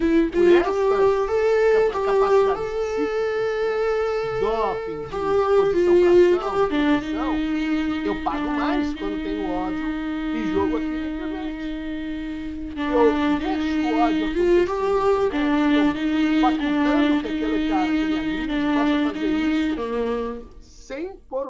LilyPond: \new Staff \with { instrumentName = "viola" } { \time 4/4 \tempo 4 = 94 e'8 f'8 g'4 a'4 g'4 | a'1 | g'4 f'4 g'8 d'8 dis'4~ | dis'4 d'4 dis'2~ |
dis'1 | d'4 dis'4. f'8 g'4 | d'4 dis'4 d'4 dis'4~ | dis'4 d'4 dis'4 ais4 | }